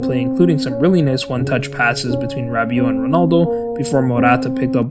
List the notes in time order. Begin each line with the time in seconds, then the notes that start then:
0.00 C4
0.67 C#4
1.37 C#3
2.09 C#4
2.75 C4
3.43 A#3
4.15 C4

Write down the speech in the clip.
play, including some really nice one touch passes between Rabiot and Ronaldo before Morata picked up